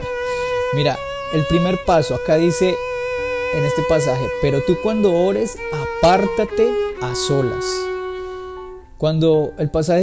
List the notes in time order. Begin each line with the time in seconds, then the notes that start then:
0.00 B4
0.93 C#5
1.85 B4
5.56 A#4
6.49 G#4
6.96 F#4